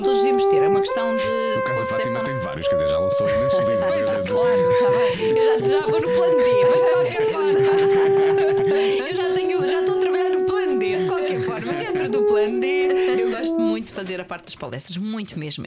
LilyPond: \new Staff \with { instrumentName = "horn" } { \time 4/4 \tempo 4 = 139 g'2 c''2~ | c''2 cis''2~ | cis''2 b'2 | a'4 g'8 a'8 b'2~ |
b'8 a'8 g'2.~ | g'4 fis'2.~ | fis'2. f'8 fis'8 | gis'4 fis'2 e'4 | }